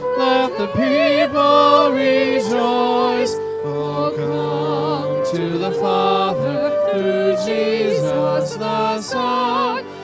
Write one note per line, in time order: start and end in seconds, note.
0.00 0.50 B4
0.50 1.47 C#5
1.47 1.97 B4
1.98 3.98 A4
4.00 5.00 A#4
5.00 5.38 C5
5.38 5.50 A4
5.50 6.25 A#4
6.27 6.52 C5
6.52 7.00 D5
7.00 7.48 D#5
7.48 7.73 D5
7.77 8.51 C5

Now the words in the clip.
let the people rejoice. Oh, come to the Father through Jesus the Son,